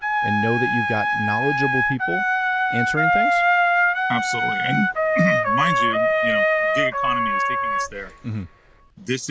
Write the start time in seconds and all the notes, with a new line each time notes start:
0.00 G#5
1.99 F#5
2.96 F5
3.94 F#5
4.94 D#5
5.44 C#5
5.92 D#5
6.92 C#5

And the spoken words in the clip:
and know that you've got knowledgeable people answering things? Absolutely, and mind you, you know, gig economy is taking us there. Mhm. This